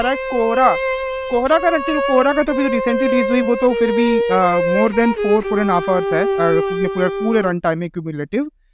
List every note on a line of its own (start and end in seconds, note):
0.00 1.45 C5
1.48 2.46 C#5
2.47 3.68 C5
3.68 4.40 A#4
4.40 4.89 C5
4.92 5.16 A#4
5.16 5.41 G#4
5.42 7.51 G4